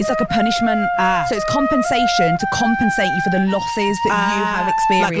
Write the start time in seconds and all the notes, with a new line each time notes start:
0.00 D#5
0.28 F5
1.33 D#5
1.84 F5
2.39 G5
3.46 A#5
4.55 A5